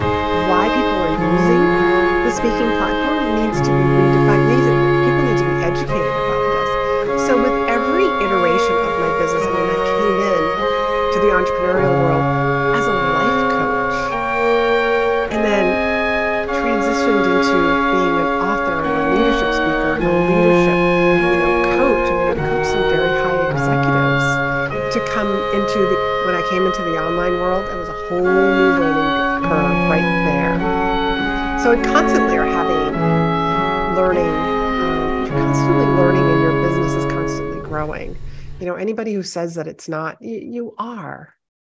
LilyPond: <<
  \new Staff \with { instrumentName = "oboe" } { \time 4/4 \tempo 4 = 51 c''4 cis''4 c''4 cis''4~ | cis''4 dis''4 f''2 | dis''2 f''2 | g''4 gis''4 f''2 |
fis''4 gis''2 fis''4 | f''4 dis''2. | f''8 fis''8 gis''4 fis''4 cis''8 dis''8 | e''4 dis''4 cis''2 | }
  \new Staff \with { instrumentName = "saxophone" } { \time 4/4 gis'1~ | gis'4 c''4 cis''2~ | cis''4 c''4 cis''2~ | cis''4 dis''4 cis''2~ |
cis''4 c''4 cis''8 c''8 ais'8 c''8 | cis''4 c''2. | cis''4. b'8 a'8 gis'8 fis'4 | gis'4. fis'8 e'2 | }
  \new Staff \with { instrumentName = "viola" } { \time 4/4 dis'4 f'4 dis'4 f'4~ | f'4 gis'2 ais'4~ | ais'4 gis'2. | ais'4 gis'2. |
cis'8 dis'8 f'2 fis'4 | gis'1~ | gis'4 cis'2.~ | cis'4 c'4 gis2 | }
  \new Staff \with { instrumentName = "double bass" } { \time 4/4 gis4 f8 fis8 gis4 cis4~ | cis4 gis4 cis'8 c'8 ais8 gis8 | fis4 gis4 cis4 c'4 | ais4 c'4 cis'2 |
ais4 f4 ais4 dis4 | cis4 gis2. | cis'4 f4 fis8 gis8 a4 | e8 fis8 gis4 cis2 | }
>>